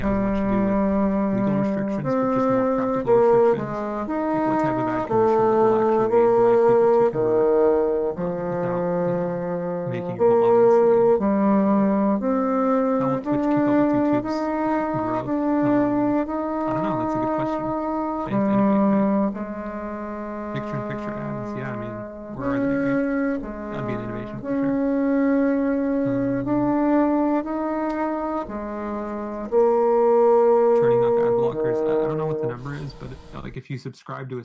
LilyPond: \new Staff \with { instrumentName = "bassoon" } { \time 4/4 \tempo 4 = 59 g2 c'4 ais8 gis8 | dis'4 a4 ais4 dis4 | f2 ais4 g4 | c'4 d'4 dis'4 d'4 |
dis'2 g4 gis4~ | gis2 cis'4 gis4 | cis'2 d'4 dis'4 | gis4 ais2 dis4 | }